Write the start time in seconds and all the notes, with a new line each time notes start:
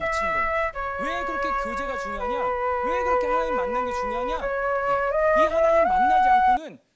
0.00 E5
0.73 C#5
2.19 B4
4.40 C#5
5.11 D#5
5.49 E5
5.84 F#5